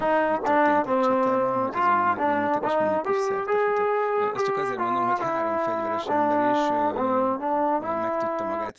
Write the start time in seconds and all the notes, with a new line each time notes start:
0.00 D#4
0.45 D4
0.86 C4
1.73 F4
2.18 D4
2.63 D#4
3.05 G4
3.47 G#4
4.35 G4
4.78 F4
5.20 E4
6.08 D4
6.96 C4
7.39 D4
7.82 E4